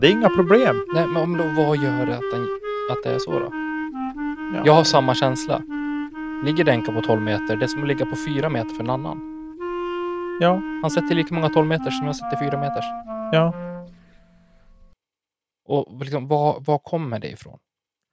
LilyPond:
\new Staff \with { instrumentName = "clarinet" } { \time 4/4 \tempo 4 = 138 dis'8 f'8 g'4 f'4 dis'4 | d'4 g'4 gis'4 g'8 f'8 | dis'4 c'8 d'8 dis'2~ | dis'4 d'4 dis'2~ |
dis'1~ | dis'2 f'2 | dis'4 d'4 dis'4 c'4 | ais2 a4 f4 | }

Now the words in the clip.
Det är inga problem. Nej, men om då, vad gör det att, den, att det är så då? Ja. Jag har samma känsla. Ligger Denka på 12 meter, det är som att ligga på 4 meter för en annan. Ja, Han sätter lika många 12 meter som jag sätter 4 meters. ja. Och liksom, var, var kommer det ifrån?